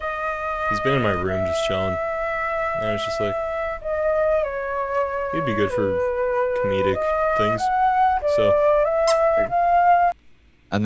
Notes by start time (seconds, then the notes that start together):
0.00 D#5
1.27 E5
3.81 D#5
4.43 C#5
5.70 B4
6.93 D#5
7.57 F#5
8.21 D5
8.84 E5
9.49 F5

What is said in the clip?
he's been in my room just chilling. And I was just like, he'd be good for comedic things. So And